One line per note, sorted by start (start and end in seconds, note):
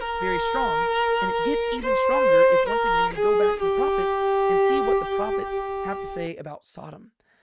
0.00 1.79 A#4
1.82 2.65 C5
2.65 3.10 A#4
3.15 3.59 G#4
3.59 6.27 G4